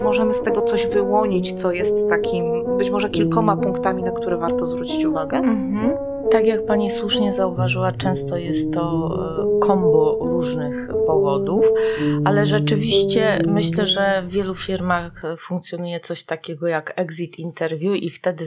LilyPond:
\new Staff \with { instrumentName = "tuba" } { \time 4/4 \tempo 4 = 135 b4 ais4 b4 fis4 | gis4 ais4 b4 e4 | b4 ais4 b4 dis'8 cis'8 | c'4 cis'4 a4 ais4 |
b4 b,4 cis4 dis4 | e8 fis8 gis4 a4 b4~ | b8 a8 g4 a4 d4~ | d4 g4 e4 fis4 | }